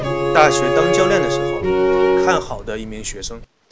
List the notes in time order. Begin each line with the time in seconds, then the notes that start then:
0.00 C#3 F4 G#4 C#5
1.61 F#3 C#4 F#4 A#4